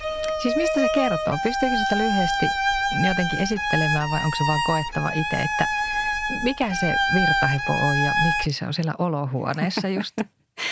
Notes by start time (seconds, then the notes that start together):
0.00 D#5
1.31 G5
3.56 G#5
4.00 A#5
4.92 G#5
6.69 G5
7.58 G#5